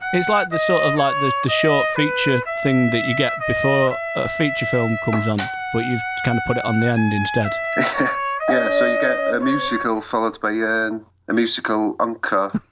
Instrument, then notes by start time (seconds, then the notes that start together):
trumpet
0.00 F#5
0.50 D#5
0.97 C#5
1.47 D#5
1.95 B4
2.45 E5
3.39 D#5
3.90 E5
5.37 F#5
6.95 G#5
7.43 E5
7.93 C#5
8.39 D#5
9.40 C#5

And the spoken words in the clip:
It's like the sort of like the the short feature thing that you get before a feature film comes on, but you've kind of put it on the end instead. Yeah, so you get a musical followed by um, a musical encore.